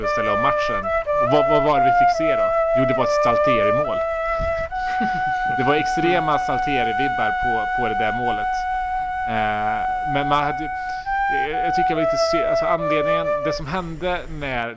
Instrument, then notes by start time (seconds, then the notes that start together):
flute
0.02 D5
0.82 E5
1.05 D5
1.26 E5
1.72 F5
2.13 E5
2.98 D5
3.83 E5
4.69 F#5
11.05 G5
11.50 F#5
11.93 E5
12.78 D5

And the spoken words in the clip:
att ställa om matchen. Och vad, vad var det vi fick se då? Jo, det var ett Stalteri-mål. det var extrema Stalteri-vibbar på, på det där målet. Eh, men man hade ju- jag, jag tycker det var lite alltså anledningen, det som hände när